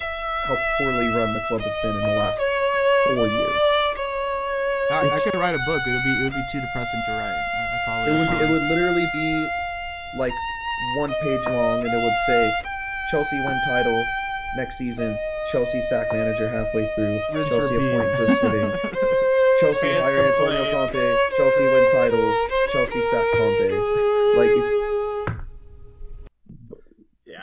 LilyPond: \new Staff \with { instrumentName = "violin" } { \time 4/4 \tempo 4 = 76 e''2 dis''4 cis''4 | d''4 cis''2 fis''4 | f''1~ | f''4 ais''4 dis''4 f''4 |
g''2. dis''4~ | dis''2 cis''2 | c''4 cis''4 dis''8 cis''8 c''4 | ais'8 c''16 cis''16 ais'4 gis'2 | }